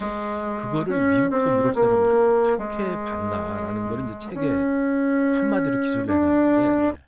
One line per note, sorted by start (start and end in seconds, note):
0.00 0.87 G#3
0.88 1.30 C#4
1.30 1.74 C4
1.74 2.58 A#3
2.58 4.32 G#3
4.34 6.06 C#4
6.06 6.93 D4